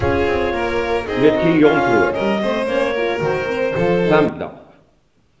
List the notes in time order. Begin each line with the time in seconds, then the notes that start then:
0.00 C#4 F4 G#4 C#5
0.26 C4
0.52 A#3 A#4
1.06 C4 D#4 G#4 D#5
1.35 F#4
1.59 C#4 F4 F5
2.12 G3 A#4 D#5
2.41 A3 C4 C5
2.66 A#3 C#4 C#5
2.93 F4 A#4
3.19 D#3 F#4 C5
3.47 C4
3.75 F3 F4 A4
4.04 D#4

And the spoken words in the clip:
med ti jomfruer.' Fem, da.